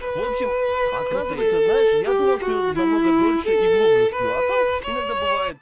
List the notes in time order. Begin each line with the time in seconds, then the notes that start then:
0.00 B4
1.36 A4
2.05 G4
2.41 F#4
2.75 E4
3.45 A4
4.12 B4
4.83 C#5